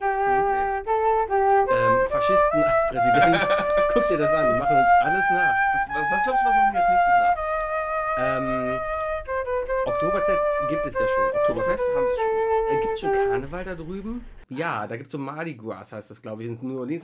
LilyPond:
\new Staff \with { instrumentName = "flute" } { \time 4/4 \tempo 4 = 143 g'2 a'4 g'4 | c''4 d''4 e''4 f''4 | d''2 dis''4 f''4 | g''2 gis''4 g''4 |
f''4. dis''2~ dis''8~ | dis''2 c''8 b'8 c''8 d''8~ | d''2 c''4 d''8 c''8 | b'4 a'2 g'4 | }